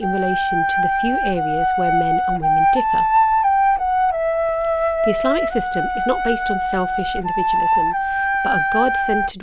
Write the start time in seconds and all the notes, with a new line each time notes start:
0.00 G5
1.34 F#5
2.41 G5
2.75 A5
3.43 G5
3.77 F#5
4.11 E5
5.49 F#5
7.23 A5
7.92 G5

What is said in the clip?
in relation to the few areas where men and women differ. The Islamic system is not based on selfish individualism, but a God centered